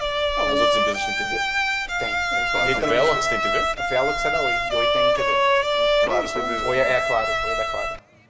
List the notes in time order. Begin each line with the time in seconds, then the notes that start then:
0.00 D5
0.94 G5
1.87 F5
2.82 E5
3.76 F5
4.70 D5
5.16 C#5
5.62 D5
6.09 E5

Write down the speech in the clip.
Não, As outras empresas têm TV? Tem. Tem, claro. A Literalmente, Velox tem TV? A Velox é da Oi. E Oi tem TV. Claro, TV. Oi é, é claro. Oi é da Claro.